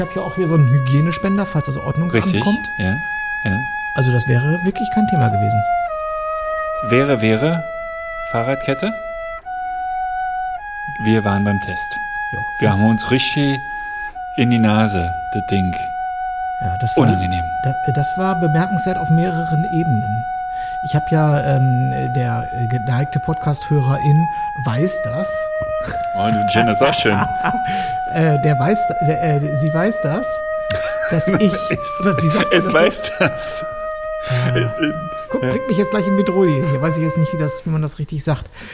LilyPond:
\new Staff \with { instrumentName = "flute" } { \time 4/4 \tempo 4 = 51 cis''2 gis''2 | fis''8 f''8 dis''4 e''2 | fis''4 gis''2. | fis''1~ |
fis''1 | gis''4 dis''4 f''4 fis''4 | f''4 dis''2 d''4 | dis''2 c''2 | }